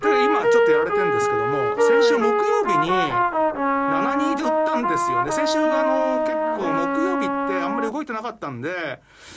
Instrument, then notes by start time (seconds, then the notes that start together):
trombone
0.02 G#4
0.42 A#4
0.89 G#4
1.77 A#4
2.20 G#4
2.65 F4
2.88 F#4
3.10 F4
3.32 D#4
3.54 C#4
4.42 D#4
4.82 F4
5.28 D#4
6.62 C#4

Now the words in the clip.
で、今ちょっとやられてるんですけども、先週木曜日に、72で売ったんですよね。先週、あの、結構木曜日ってあんまり動いてなかったんで、